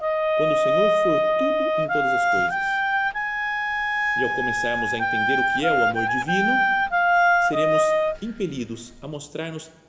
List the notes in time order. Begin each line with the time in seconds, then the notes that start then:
0.00 D#5
1.88 F5
2.49 G5
3.13 G#5
4.98 G5
5.61 F5
5.94 G5
6.07 G#5
6.26 G5
6.90 F5
7.51 D#5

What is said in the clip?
quando o Senhor for tudo em todas as coisas. E ao começarmos a entender o que é o amor divino, seremos impelidos a mostrar-nos